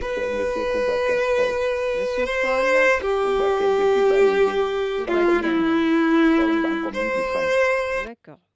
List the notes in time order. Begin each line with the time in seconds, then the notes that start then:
0.01 B4
2.25 C5
3.01 G4
5.08 F4
5.42 E4
6.93 C5